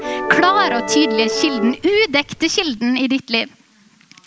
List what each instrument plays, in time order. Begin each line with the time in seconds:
0.00 tuba B3, trombone D4, horn F#4, trumpet D5
0.24 tuba A3
0.44 tuba G3, horn B4, trumpet E5
0.85 tuba A3, horn A4
1.34 trombone C#4
1.55 horn G4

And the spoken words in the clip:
klare og tydelige kilden, udekte kilden i ditt ditt liv.